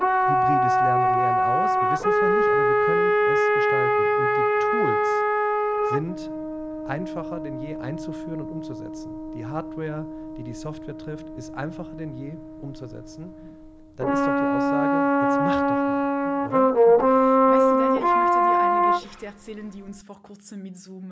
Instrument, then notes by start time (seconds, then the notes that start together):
trombone
0.00 F#4
2.03 G#4
6.00 D#4
14.02 C#4
16.50 C4
16.73 A#3
17.00 C4
18.01 F4